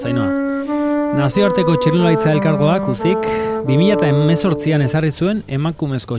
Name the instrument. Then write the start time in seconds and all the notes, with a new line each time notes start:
bassoon
0.00 C#4
0.65 D4
1.32 B3
1.97 A3
2.31 G3
2.97 A3
3.63 D3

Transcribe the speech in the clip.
zainoa. Nazioarteko txirnolaitza elkargoak uzik, 2018an ezarri zuen emakumezko